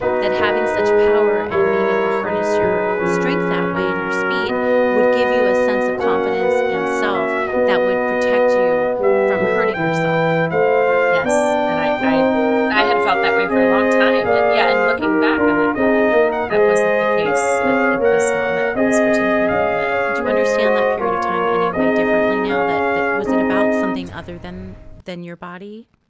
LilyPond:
<<
  \new Staff \with { instrumentName = "trumpet" } { \time 4/4 \tempo 4 = 80 b'2 cis''4 b'4~ | b'4 ais'4 dis''2 | fis''4. e''8 dis''2 | e''4 g''4 f''4 g''4~ |
g''4 f''4 dis''4 f''4 | ais'4 dis''8. fis''16 dis''4 f''4 | fis''4 dis''4 f''4 dis''4 | cis''4 dis''4 f''4 dis''4 | }
  \new Staff \with { instrumentName = "horn" } { \time 4/4 fis'4 gis'4 ais'4 gis'4~ | gis'4 fis'2.~ | fis'1 | g'8 a'8 b'4 c''4 d''4 |
c''8 ais'8 gis'8 ais'8 c''4 d''8 c''8 | ais'4 gis'8 ais'8 c''4 cis''4~ | cis''4 dis''4. cis''8 c''4 | ais'4 gis'2. | }
  \new Staff \with { instrumentName = "trombone" } { \time 4/4 dis'2 e'4 dis'4 | cis'2 b2 | cis'8 b8 cis'4 b2~ | b4 e'4. f'8 d'4 |
dis'4 f'8 g'8 gis'2 | g'8 f'8 dis'4 gis'2 | ais'4 gis'2~ gis'8 fis'8 | f'4 dis'4 cis'4 dis'4 | }
  \new Staff \with { instrumentName = "tuba" } { \time 4/4 b8 ais8 gis4 g4 gis8 fis8 | f4 fis4 b2 | ais2 b2 | g8 fis8 e4 a4 b4 |
c'4 cis'4 c'4 ais4 | dis'8 d'8 c'8 ais8 gis4 cis'8 c'8 | ais4 c'4 cis'4 gis4 | ais4 c'4 cis'4 c'4 | }
>>